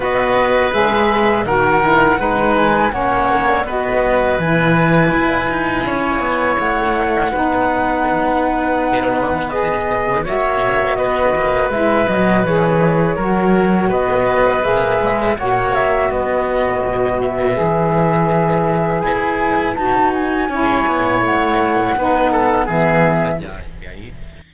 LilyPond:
<<
  \new Staff \with { instrumentName = "flute" } { \time 4/4 \tempo 4 = 82 dis''4 e''4 fis''4. gis''8 | fis''4 dis''4 gis''2~ | gis''4 fis''2.~ | fis''4 dis''4 e''4 dis''4 |
e''8 dis''8 cis''2 dis''4 | e''4 fis''8 e''8 dis''4. e''8~ | e''2 gis''4 a''8 gis''8~ | gis''4 fis''2 e''4 | }
  \new Staff \with { instrumentName = "oboe" } { \time 4/4 b'2 ais'4 b'4 | cis''4 b'2. | cis''2 b'2~ | b'2 cis''4 b'4~ |
b'2 ais'4 b'4~ | b'4 cis''4 b'2~ | b'1 | cis''2 b'8 a'8 gis'4 | }
  \new Staff \with { instrumentName = "saxophone" } { \time 4/4 fis'4 gis'4 fis'8 e'8 dis'4 | cis'4 fis'4 e'2~ | e'2 dis'2~ | dis'4 gis'4 fis'2 |
e'8 fis'8 gis'4 fis'2 | gis'4 fis'2. | gis'2. fis'4 | e'2 dis'4 b4 | }
  \new Staff \with { instrumentName = "cello" } { \time 4/4 b4 gis4 dis4 gis4 | ais4 b4 e4 e'8 dis'8 | cis'8 b8 a4 b2~ | b2 ais4 b8 ais8 |
gis8 fis8 e4 fis4 b4 | ais8 gis8 ais4 b4 b,4 | e2 e'4 dis'4 | cis'8 b8 a4 b4 e4 | }
>>